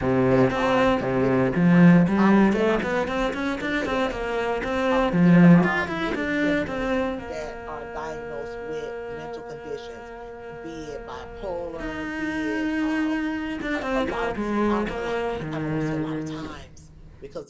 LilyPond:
\new Staff \with { instrumentName = "cello" } { \time 4/4 \tempo 4 = 117 c4 c'4 c4 f4 | g4 a8 b8 c'8 cis'8 d'8 c'8 | ais4 c'4 f4 f'8 e'8 | d'4 c'4 ais2~ |
ais1~ | ais2. dis'4~ | dis'2~ dis'8 d'8 c'8 ais8 | gis4 ais4 dis2 | }